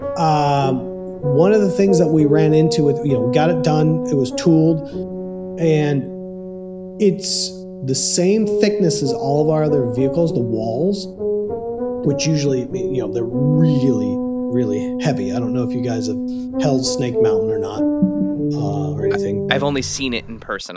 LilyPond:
\new Staff \with { instrumentName = "tuba" } { \time 4/4 \tempo 4 = 98 cis'4 fis4 b4 ais8 gis8 | ais4 b2 cis'4 | fis1~ | fis4.~ fis16 gis4 ais4 b16~ |
b16 cis'8 fis4. gis8 ais8 b8 cis'16~ | cis'8. fis4 b2~ b16~ | b2. c'8 b8 | a4 d'4 d4 g4 | }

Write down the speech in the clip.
Um, one of the things that we ran into with, you know, we got it done. It was tooled, and it's the same thickness as all of our other vehicles. The walls, which usually, you know, they're really, really heavy. I don't know if you guys have held Snake Mountain or not, uh, or anything. I've only seen it in person.